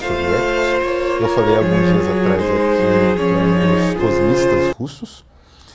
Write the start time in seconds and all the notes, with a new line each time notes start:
0.00 A3 F4 C5 F5
0.82 A#3 C#5
1.21 A#4
1.61 F3 G#4
2.01 F#3
2.36 G#3 D#4 C5
2.78 F#3
3.16 F3 C#4 C#5
3.56 D#4
3.96 C#3 F4 C5